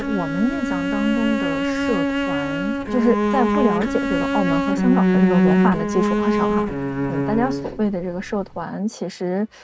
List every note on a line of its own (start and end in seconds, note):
0.00 2.86 C#4
2.86 3.81 G#3
3.84 4.77 C#4
4.77 5.72 F#3
5.73 6.68 G#3
6.69 7.64 C#3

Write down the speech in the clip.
我们印象当中的社团，就是在不了解这个澳门和香港的这个文化的基础上，哈，呃，大家所谓的这个社团，其实